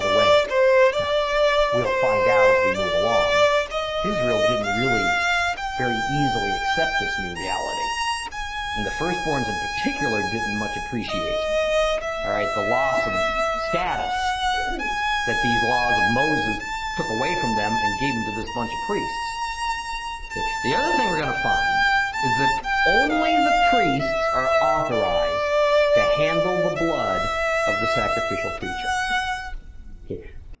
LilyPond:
\new Staff \with { instrumentName = "violin" } { \time 4/4 \tempo 4 = 65 d''8 c''8 d''4 c''4 d''4 | dis''4 f''4 g''2 | ais''4 gis''2. | dis''4 e''2 fis''4 |
gis''2 a''2 | ais''2 a''4 g''4 | a''8 g''8 f''4 e''4 d''4~ | d''4 e''2 fis''4 | }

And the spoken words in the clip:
the way, we'll find out as we move along, Israel didn't really very easily accept this new reality. And the firstborns in particular didn't much appreciate. Alright, the loss of status that these laws of Moses took away from them and gave them to this bunch of priests. Okay. The other thing we're going to find is that only the priests are authorized to handle the blood of the sacrificial creature. Okay.